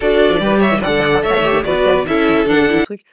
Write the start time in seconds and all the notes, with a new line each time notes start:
0.00 D4 F#4 A4 D5
0.39 G3 G4 B4
0.59 C#5 E5
0.82 D3 A4 D5 F#5
1.22 A3 C#5 E5
1.44 G4
1.64 B3 F#4 B4 D5
2.06 C#4 E4 A4 E5
2.45 D4 F#5
2.69 E4